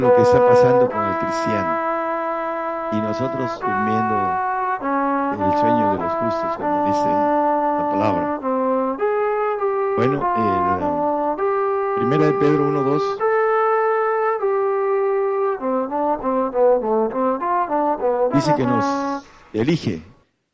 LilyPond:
\new Staff \with { instrumentName = "trombone" } { \time 4/4 \tempo 4 = 100 b4. e'2~ e'8~ | e'2 fis'2 | cis'4 d'4 e'4 d'4~ | d'2 c'4 gis'4 |
g'4 f'4 d'4 g'4~ | g'2 a'2 | g'2 c'8 d'8 c'8 b8 | a8 c'8 f'8 d'8 b8 e'16 d'16 cis'4 | }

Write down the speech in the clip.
lo que está pasando con el cristiano y nosotros durmiendo el sueño de los justos, como dice la palabra. Bueno, el, um, primera de Pedro 1.2. Dice que nos elige